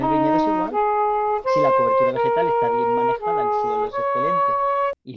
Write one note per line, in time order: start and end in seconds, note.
0.00 0.70 D#4
0.70 1.41 G#4
1.44 2.13 C5
2.13 3.18 A#4
3.18 3.89 G#4
3.90 4.93 C#5